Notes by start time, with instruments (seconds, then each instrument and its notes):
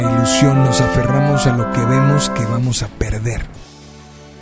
0.00 bassoon C4, clarinet C4, oboe E4, flute E5
0.51 bassoon F3, oboe A4, flute D5
1.04 bassoon G3, clarinet B3, oboe G4
1.32 oboe F4
1.57 bassoon C3, clarinet G3, oboe E4, flute C5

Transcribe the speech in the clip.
ilusión, nos aferramos a lo que vemos que vamos a perder.